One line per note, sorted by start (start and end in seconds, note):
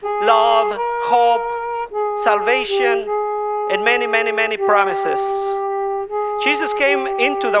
0.02 0.74 G#4
0.74 1.88 A#4
1.90 2.65 G#4
2.65 3.03 G4
3.03 4.55 G#4
4.55 6.07 G4
6.07 6.83 G#4
6.83 7.58 G4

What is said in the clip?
love, hope, salvation, and many, many, many promises. Jesus came into the